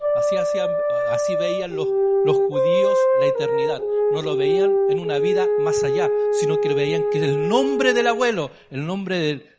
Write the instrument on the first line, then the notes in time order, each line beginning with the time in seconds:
horn
0.00 D5
1.69 G4
2.52 C5
3.34 A#4
3.78 G#4
4.20 G4
5.01 G#4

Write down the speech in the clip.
Así, hacían, así veían los, judíos la eternidad. No lo veían en una vida más allá, sino que veían que el nombre del abuelo, el nombre del,